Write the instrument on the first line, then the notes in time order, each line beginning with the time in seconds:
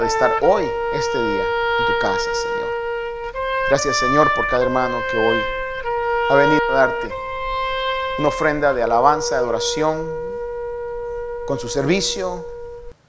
oboe
0.00 A4
0.41 A#4
3.33 C5
3.76 D5
4.59 C5
5.83 A#4
7.09 C5
8.76 A#4